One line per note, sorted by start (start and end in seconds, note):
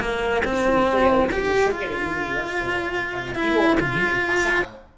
0.00 0.42 A#3
0.44 1.29 C4
1.31 1.71 G4
1.71 3.35 F4
3.35 3.77 E4
3.80 4.64 F4